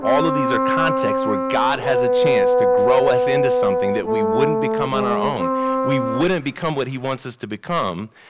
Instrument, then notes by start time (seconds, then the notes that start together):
trombone
0.00 C4
1.80 B3
4.02 A3
4.89 G#3
5.36 C4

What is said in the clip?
All of these are contexts where God has a chance to grow us into something that we wouldn't become on our own. We wouldn't become what He wants us to become